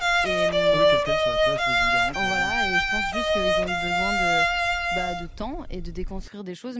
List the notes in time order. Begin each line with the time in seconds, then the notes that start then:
0.00 F5
0.25 D#5
0.52 D5
1.06 D#5
1.58 F5
2.13 G5
3.12 D#5
3.67 F5